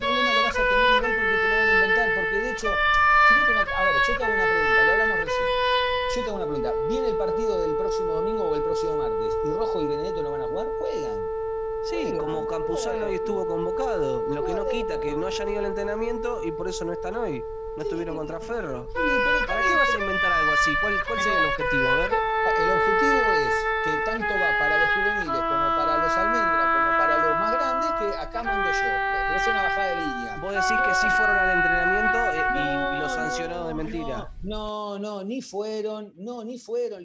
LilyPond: \new Staff \with { instrumentName = "oboe" } { \time 4/4 \tempo 4 = 57 cis''8 b'8 a'4. d''4 cis''8 | a'4 b'4 a'2~ | a'1~ | a'1~ |
a'2 b'8 cis''8 d''4 | cis''8 b'8 a'2 gis'4 | e'2. g'4~ | g'4 fis'2. | }